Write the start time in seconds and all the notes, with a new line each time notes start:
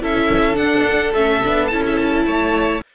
0.00 C#4 E4 A4 E5
0.54 D4 F#5
1.13 A3 C#4 E5
1.43 B3 D4
1.68 C#4 E4 A5
1.86 E5
1.96 A5
2.25 A3 C#5